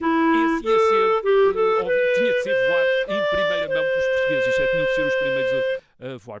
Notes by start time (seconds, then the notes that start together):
0.01 E4
0.63 A4
1.23 G4
1.53 A4
1.85 B4
2.45 C5
3.07 D5
3.68 C5